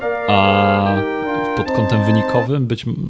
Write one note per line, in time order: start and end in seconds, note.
0.00 0.84 A#3
0.00 0.42 A#4
0.00 0.42 D5
0.00 0.82 F5
0.42 0.83 G#4
0.42 0.84 C5
0.83 1.23 D#4
0.83 1.24 G4
0.83 1.65 A#4
0.83 1.65 G5
1.23 1.64 D4
1.23 1.66 F4
1.65 2.47 C4
1.65 2.47 D#4
1.65 2.47 C5
1.65 2.47 A5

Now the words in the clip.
A pod kątem wynikowym być